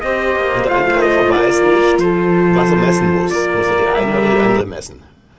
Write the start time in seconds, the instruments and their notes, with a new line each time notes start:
0.00 cello C4, viola G4, flute C5, trumpet D#5
0.35 cello A#3
0.67 cello A3, viola F4, trumpet F5
1.01 trumpet D#5
1.31 cello A#3, flute A#4, trumpet D5
1.98 cello F3, flute A4, trumpet C5
3.30 cello A#3, flute A#4, trumpet D5
3.94 cello G3, viola G4, trumpet E5